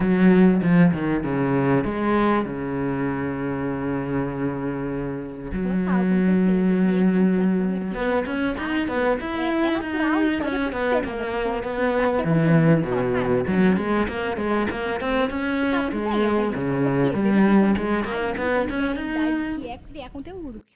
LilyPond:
\new Staff \with { instrumentName = "cello" } { \time 4/4 \tempo 4 = 98 fis4 f8 dis8 cis4 gis4 | cis1~ | cis4 fis2.~ | fis4 b8 cis'8 dis'8 b8 e'4 |
dis'4 cis'8 b8 ais4 b4 | e4 b,4 fis8 gis8 ais8 gis8 | ais8 c'8 cis'4 gis4 cis4 | g4 gis8 ais8 b8 cis'8 dis'4 | }